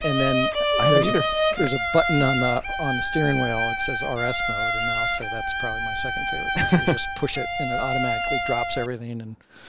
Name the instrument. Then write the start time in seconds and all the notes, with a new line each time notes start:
violin
0.01 D#5
0.54 D5
1.03 D#5
1.56 F5
2.63 G5
4.15 F5
5.21 G5
7.34 F5